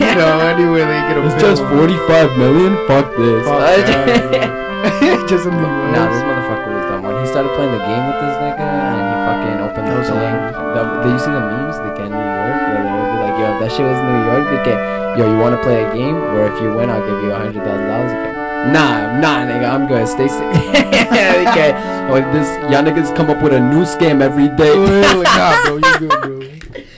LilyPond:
<<
  \new Staff \with { instrumentName = "flute" } { \time 4/4 \tempo 4 = 77 g''4 f''4 e''4 d''4~ | d''4 e''4 d''4 c''4~ | c''8 d''8 e''4 f''4 g''8 f''8 | e''4. d''2 fis''8~ |
fis''8 g''4 fis''4 e''4.~ | e''8 d''2 e''4 fis''8~ | fis''2~ fis''8 e''4.~ | e''4 fis''2. | }
  \new Staff \with { instrumentName = "oboe" } { \time 4/4 g'4 a'8 b'8 c''2 | d''4. c''4 b'8 g'4~ | g'4 c''2 ais'4~ | ais'8 a'8 g'8 fis'2 a'8~ |
a'8 b'8 cis''8 d''4.~ d''16 b'16 cis''8~ | cis''8 a'4 b'4 a'4.~ | a'4. b'4. a'4~ | a'1 | }
  \new Staff \with { instrumentName = "clarinet" } { \time 4/4 e'4 f'4 g'4 a'4 | g'2~ g'8 f'8 e'4~ | e'8 f'8 g'4 a'4 d'4~ | d'8 cis'4 a2 d'8~ |
d'4 e'8 fis'8 d'8 b'4 a'8 | g'8 fis'4 g'4 fis'8 e'8 d'8~ | d'2. cis'8 b8 | cis'4 d'2. | }
  \new Staff \with { instrumentName = "bassoon" } { \time 4/4 c'8 b8 a4 g8 e8 a4 | b4 c'4 g4 c4~ | c4 c'8 b8 a4 g4~ | g8 a4 d2 d'8 |
cis'8 b4 a4 g4 a8~ | a8 d4 g4 cis'4 d'8~ | d'4 cis'8 b8 a8 g8 a8 g8 | fis8 e8 d8 e8 d2 | }
>>